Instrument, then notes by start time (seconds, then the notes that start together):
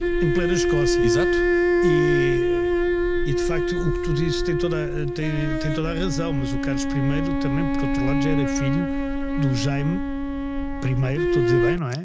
viola
0.01 F4
5.20 D#4
5.82 C#4
11.15 F4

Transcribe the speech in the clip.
em plena Escócia. Exato. E, E de facto, o que tu dizes tem toda, tem, tem toda a razão, mas o Carlos I também, por outro lado, já era filho do Jaime I, estou a dizer bem, não é?